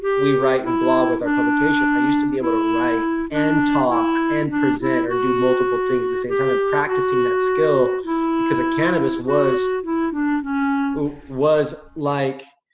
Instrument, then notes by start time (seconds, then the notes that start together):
clarinet
0.00 G4
0.62 E4
1.21 D4
2.39 E4
3.30 D4
3.87 E4
4.48 D4
4.79 E4
5.07 F#4
6.26 G4
6.85 F#4
8.03 E4
9.25 F#4
9.83 E4
10.12 D4
10.41 C#4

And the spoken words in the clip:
we write and blog with our publication, I used to be able to write and talk and present or do multiple things at the same time and practicing that skill because a cannabis was was like